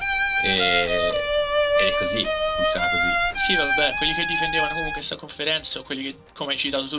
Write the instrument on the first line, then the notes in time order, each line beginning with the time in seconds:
violin
0.00 G5
0.59 F5
0.87 D#5
1.11 D5
2.23 D#5
2.77 F5
3.34 G5
3.90 G#5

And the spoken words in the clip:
E, ed è così, funziona così. Sì, vabbè, quelli che difendevano comunque questa conferenza, o quelli che, come hai citato tu,